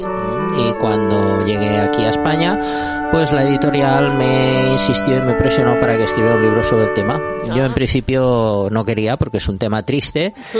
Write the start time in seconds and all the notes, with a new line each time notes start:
0.00 F#3 F#4 A4 D5
0.35 G3
0.73 A3 E4 C#5
1.50 D3 D4 F#5
3.01 D4
3.40 C#4
3.76 B3 B4
4.14 A3
4.50 G3 E5
5.25 A3 C#4 A4
6.00 D3 F#4 D5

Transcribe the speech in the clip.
Mm, Y cuando llegué aquí a España, pues la editorial me insistió y me presionó para que escribiera un libro sobre el tema. Yo en principio no quería porque es un tema triste